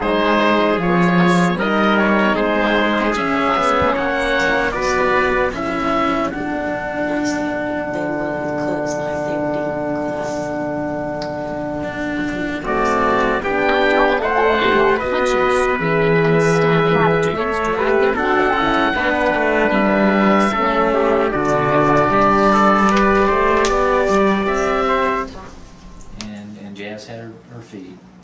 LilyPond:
<<
  \new Staff \with { instrumentName = "oboe" } { \time 4/4 \tempo 4 = 76 c''4 cis''4 dis''8 cis''8 c''4 | e''4 fis''4 d''4 e''4 | fis''1~ | fis''1 |
d''4 g''4 fis''4 dis''4 | e''2. fis''4~ | fis''4 e''2 d''4~ | d''2. e''4 | }
  \new Staff \with { instrumentName = "trumpet" } { \time 4/4 gis'2 ais'4 gis'4~ | gis'4 cis''4 b'4 a'4~ | a'1~ | a'1 |
fis'4 g'4 c''4 b'4~ | b'2 cis''8 b'8 a'4 | b'2 a'8 g'8 fis'4 | g'8 a'8 b'8 c''8 d''4. c''8 | }
  \new Staff \with { instrumentName = "horn" } { \time 4/4 dis'4 f'4 dis'2 | cis'2 fis'4 e'4 | d'1~ | d'1 |
a4 d'4 a'8 g'8 fis'4 | gis'2 a'8 g'8 fis'8 e'8 | d'2 cis'4 d'4~ | d'4 g'2. | }
  \new Staff \with { instrumentName = "cello" } { \time 4/4 gis4 f4 g4 gis4 | cis'8 b8 ais4 b4 cis'4 | d'2 d2~ | d2. d'4 |
c'4 b4 a4 b4 | e2 a4 d'8 cis'8 | b8 a8 g4 a4 d4 | g4. a8 b8 g8 c'4 | }
>>